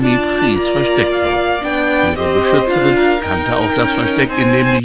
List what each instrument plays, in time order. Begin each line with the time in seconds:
0.00 cello D4, viola F4, violin D5 A5
0.55 cello A#3, violin A#5
1.11 violin F5
1.61 cello B3, viola D4, violin G5
2.14 cello C4, viola G4, violin C5 D#5
2.66 cello D4, viola F4, violin F5
2.95 violin A#4
3.20 cello D#4, viola D#4, violin G5
3.75 cello C#4
4.27 cello C4, violin C5 G#5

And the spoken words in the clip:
Miep Ries versteckt worden. Ihre Beschützerin kannte auch das Versteck, in dem die